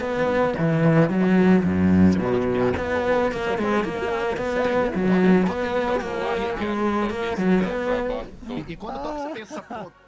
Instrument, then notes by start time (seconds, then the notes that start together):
cello
0.00 B3
0.58 E3
1.09 F#3
1.64 F#2
2.18 B2
2.77 B3
3.31 A#3
3.58 G#3
3.84 A#3
4.37 B3
4.95 F#3
5.47 B3
6.01 A#3
6.59 G#3
7.10 A#3
7.37 F#3
7.63 B3